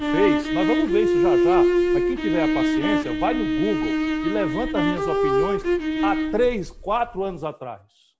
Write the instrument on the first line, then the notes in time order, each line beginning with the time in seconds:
viola
0.00 D4
0.44 D#4
0.87 F4
2.17 D#4
2.81 D4
3.04 D#4
4.75 D4
4.96 G4
5.64 F4
5.79 D#4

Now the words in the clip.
fez. Nós vamos ver isso já já. Mas quem tiver a paciência, vai no Google e levanta as minhas opiniões há três, quatro anos atrás,